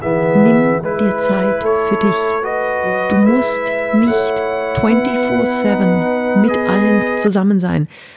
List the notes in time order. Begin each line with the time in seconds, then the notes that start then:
0.00 E3 B3 G#4 E5
0.80 G#3 E4 B4
1.61 A3 A4 C#5
2.42 F#4 B4 D#5
2.83 F#3
3.23 G#3 E4 E5
4.06 A3 C#5 F#5
4.88 B3 B4
5.68 D#4
6.47 G#4 D#5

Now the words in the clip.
Nimm dir Zeit für dich. Du musst nicht 24/7 mit allen zusammen sein.